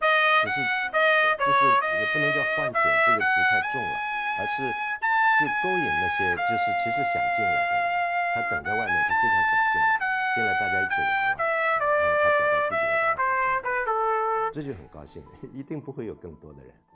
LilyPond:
\new Staff \with { instrumentName = "trumpet" } { \time 4/4 \tempo 4 = 132 dis''4 fis''4 dis''4 cis''4 | dis''2 e''4 fis''4 | gis''2. a''4 | gis''2 f''2~ |
f''2. fis''8 gis''8 | a''2 fis''2 | g''4 e''4 d''2 | e''4 c''4 b'8 a'4. | }